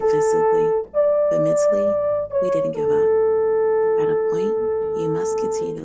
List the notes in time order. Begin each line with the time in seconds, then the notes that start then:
0.00 A4
0.93 D5
2.30 C#5
2.75 A4